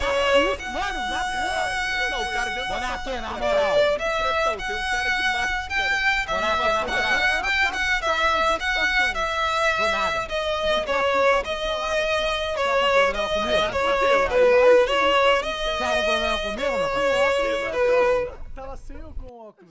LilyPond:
\new Staff \with { instrumentName = "violin" } { \time 4/4 \tempo 4 = 105 cis''4 fis''2.~ | fis''2 d''4 e''4 | fis''2 g''4 e''4 | fis''4 g''8 fis''8 e''4 fis''4 |
e''2 dis''4 cis''4 | dis''2 cis''4 dis''4 | cis''4 b'4 cis''4 dis''4~ | dis''4 cis''2 b'4 | }